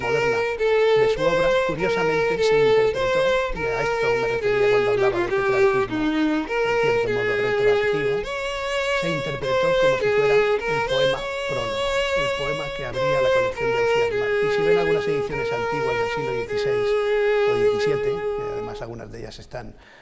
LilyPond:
\new Staff \with { instrumentName = "violin" } { \time 4/4 \tempo 4 = 102 ais'4 a'4 c''4 ais'4 | a'4 c''4 ais'4. gis'8~ | gis'8 g'16 f'16 g'4 dis'4 ais'4 | gis'2 cis''2 |
c''4 gis'4 ais'8 c''8 cis''4~ | cis''2 c''4 ais'4 | gis'2 ais'2 | gis'1 | }